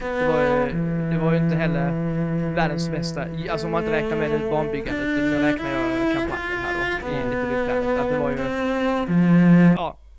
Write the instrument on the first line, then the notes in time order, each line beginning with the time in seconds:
cello
0.00 B3
0.71 E3
3.46 A3
4.88 D4
5.58 E4
6.30 F4
7.01 B3
8.37 C4
9.07 F3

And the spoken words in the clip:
Det var ju, det var ju inte heller världens bästa, alltså om man inte räknar med det banbyggandet, utan nu räknar jag kampanjen här då i Mm. Little Big Planet. Att det var ju, ja,